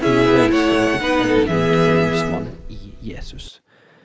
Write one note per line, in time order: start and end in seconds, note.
0.00 0.25 C#4
0.00 0.98 E4
0.00 0.50 G#4
0.00 0.50 E5
0.25 0.50 B3
0.50 1.00 A3
0.50 0.99 C#5
0.50 1.46 F#5
1.00 1.47 B3
1.00 1.49 D#4
1.00 1.27 B4
1.27 1.49 A4
1.46 2.45 E3
1.46 2.48 B3
1.46 2.47 G#4
1.46 2.44 E5